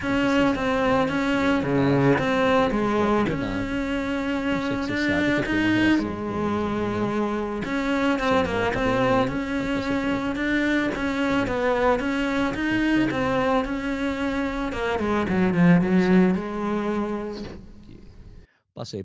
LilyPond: \new Staff \with { instrumentName = "cello" } { \time 4/4 \tempo 4 = 110 cis'4 c'4 cis'4 cis4 | c'4 gis4 cis'2~ | cis'4 d'4 dis'4 gis4~ | gis2 cis'4 c'8 ais8 |
c'4 cis'2 d'4 | cis'4 b4 cis'4 dis'4 | c'4 cis'2 ais8 gis8 | fis8 f8 fis4 gis2 | }